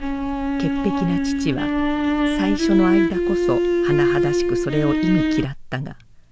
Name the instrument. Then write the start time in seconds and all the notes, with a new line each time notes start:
viola
0.00 C#4
1.57 D4
2.58 E4
3.12 F4
4.68 D#4